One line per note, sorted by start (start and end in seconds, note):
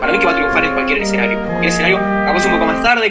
0.00 0.48 A#3
0.00 0.50 C#4
0.00 0.95 F4
0.00 0.97 C#5
0.50 0.98 G#3
0.50 0.97 C4
0.98 1.45 G3
0.98 2.40 A#3
0.98 1.46 A#4
0.98 2.88 D#5
1.47 1.93 F3
1.47 1.94 G#4
1.93 2.41 G3
1.93 2.88 G4
2.40 2.88 A3
2.40 2.88 C4